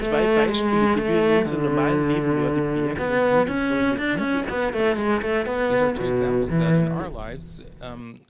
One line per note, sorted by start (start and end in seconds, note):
0.00 0.48 A3
0.48 0.97 G#3
0.97 1.45 A3
1.45 2.95 D3
2.98 3.47 B3
3.47 3.97 C#4
3.97 4.18 D4
4.18 4.43 C#4
4.49 4.72 B3
4.72 4.96 A3
4.96 5.21 G#3
5.22 5.45 A3
5.45 5.95 B3
5.97 6.47 B2
6.49 6.99 E3